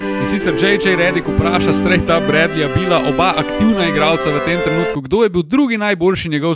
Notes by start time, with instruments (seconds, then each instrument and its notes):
0.00 cello G3, viola D4, violin G4 B4
0.39 cello C3, viola E4, violin A4
0.81 cello D3, viola D4, violin F#4
1.03 viola C4
1.23 cello G2, viola B3, violin D4 G4
2.06 cello G3, violin G4 D5
2.47 cello C4, viola C4, violin E5
3.28 cello B3, viola D4, violin D5
3.70 cello G3, viola G4
3.76 violin B4
4.11 cello C4, violin C5 E5
4.33 cello B3
4.52 cello A3, viola A4, violin F5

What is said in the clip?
In sicer J.J. Redick vpraša up Bradleya Bila, oba aktivna igralca v tem trenutku, kdo je bil drugi najboljši njegov